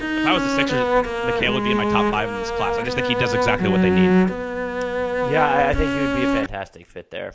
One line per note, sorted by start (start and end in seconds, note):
0.00 0.33 D#4
0.33 0.68 C#4
0.68 1.04 B3
1.04 1.40 A#3
1.46 2.14 G#3
2.14 2.86 A#3
2.86 3.58 B3
3.59 4.28 F#3
4.28 5.73 B3
5.73 6.45 C#4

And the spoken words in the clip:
if I was the Sixers, Mikal would be in my top five in this class. I just think he does exactly what they need. Yeah, I, think he would be a fantastic fit there.